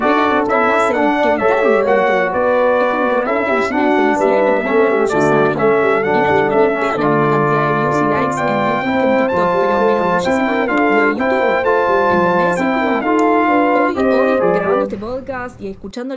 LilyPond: <<
  \new Staff \with { instrumentName = "trumpet" } { \time 4/4 \tempo 4 = 129 d''4 e''4 fis''4 e''4 | fis''4 d''2 e''4 | fis''4 e''2 d''4 | e''4 fis''4 e''4 d''4~ |
d''2 g''2 | a''2 g''4 f''4 | g''4 a''2 g''4 | f''2 dis''4 d''4 | }
  \new Staff \with { instrumentName = "horn" } { \time 4/4 a'2~ a'8 d''8 cis''4~ | cis''4 b'2 a'8 g'8 | fis'4 b'4 a'8 g'8 fis'4 | a'1~ |
a'2 d''4 c''4~ | c''2~ c''8 ais'8 a'4 | c''2.~ c''8 ais'8 | a'4 b'4 c''4. b'8 | }
  \new Staff \with { instrumentName = "trombone" } { \time 4/4 fis'4 e'4 d'4 a'8 g'8 | fis'2. e'4 | d'2 cis'4 a4 | cis'4 d'4. cis'8 f'4~ |
f'2. e'4 | f'2 e'4 f'4 | e'4 f'2 e'4 | f'2 g'4 gis'8 g'8 | }
  \new Staff \with { instrumentName = "tuba" } { \time 4/4 d'4 cis'4 d'4 a4 | ais4 b2 cis'4 | d'4 g4 a4 d4 | a8 g8 fis8 g8 a4 d4~ |
d4 d'8 c'8 b4 c'4 | f8 g8 a8 f8 c'4 d'4 | c'8 ais8 a8 g8 f4 c'4 | dis'4 d'4 c'4 f8 g8 | }
>>